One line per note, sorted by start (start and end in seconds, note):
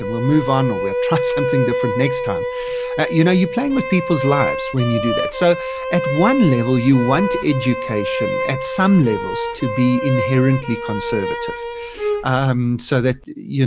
0.00 3.70 B4
3.70 4.76 C5
4.78 5.31 D5
5.31 6.91 C5
6.92 7.45 B4
7.46 9.03 C5
9.03 9.56 A#4
9.59 10.62 C5
10.62 11.94 A#4
11.97 12.24 G#4